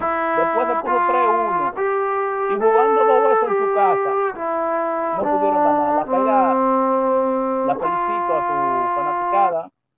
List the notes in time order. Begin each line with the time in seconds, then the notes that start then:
0.00 E4
0.86 F4
1.76 G4
2.60 A4
3.47 G4
4.34 E4
5.23 D4
6.05 C4
7.82 F4